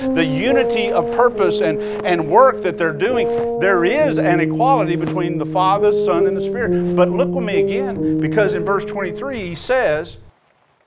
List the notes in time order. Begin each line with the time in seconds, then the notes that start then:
0.00 C4
0.47 A#3
1.32 G#3
3.11 A#3
3.97 D#3
5.76 G#3
6.15 G3
6.64 F3
7.50 G3
7.95 D#3
8.41 G#3